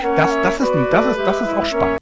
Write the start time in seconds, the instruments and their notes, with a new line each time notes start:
0.00 bassoon A#3, clarinet C#4, oboe C#5, flute F#5
0.29 flute E5
0.57 bassoon B3, clarinet F#4, oboe B4, flute D5
0.90 bassoon A3
1.14 bassoon G#3, clarinet G4, flute E5
1.44 clarinet E4
1.70 bassoon A#3, clarinet C#4, oboe C#5